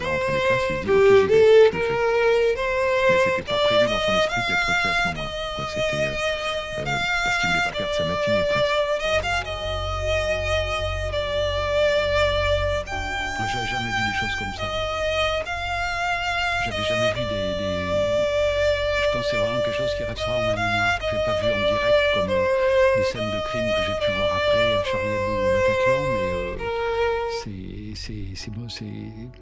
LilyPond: \new Staff \with { instrumentName = "violin" } { \time 4/4 \tempo 4 = 70 c''4 g'8 a'8 ais'4 c''4 | d''8 dis''8 f''4 dis''2 | f''4 d''4. dis''16 f''16 dis''4~ | dis''4 d''2 g''4~ |
g''4 dis''4 f''4. dis''8 | d''2.~ d''8 dis''8 | f''8 dis''8 d''4 c''4 dis''4 | d''4 c''2 ais'4 | }